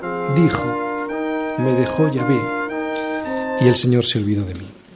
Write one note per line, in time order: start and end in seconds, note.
0.00 0.54 F3
0.00 0.54 C4
0.00 0.51 G#4
0.00 1.08 F5
0.51 1.08 D4
0.51 1.10 F4
0.51 1.59 A#4
1.08 1.62 D#4
1.08 2.17 D#4
1.08 1.58 G5
1.58 2.15 C4
1.58 2.14 C5
1.58 2.12 G#5
2.15 2.67 D4
2.15 2.71 F4
2.15 3.23 A#4
2.15 2.69 F5
2.67 3.21 D#4
2.67 3.77 D#4
2.67 3.23 G5
3.24 3.77 C4
3.24 3.77 C5
3.24 3.77 A5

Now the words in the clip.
dijo, me dejó Yahvé y el Señor se olvidó de mí.